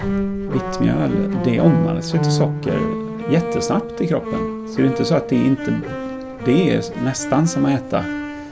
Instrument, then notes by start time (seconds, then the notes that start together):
double bass
0.00 G3
0.54 F#3
1.07 G3
1.33 F3
1.60 E3
2.14 D3
2.69 A3
3.19 A#3
4.24 A3
4.79 A#3
5.32 D#4
5.56 D4
5.85 C4
6.39 A#3
6.92 D#4
7.18 D4
7.45 C4
7.97 D4